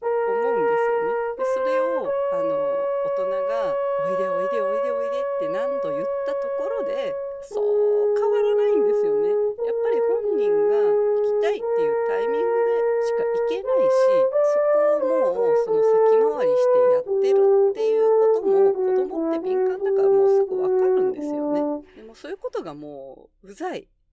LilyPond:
\new Staff \with { instrumentName = "horn" } { \time 4/4 \tempo 4 = 88 ais'2 c''4 cis''4~ | cis''1~ | cis''2. gis'4~ | gis'2 ais'4 gis'4~ |
gis'4 ais'2. | c''4 d''4 c''8 ais'8 a'4 | b'4 g'4 a'4 g'8 fis'8 | e'8 fis'8 g'4 fis'4 d'4 | }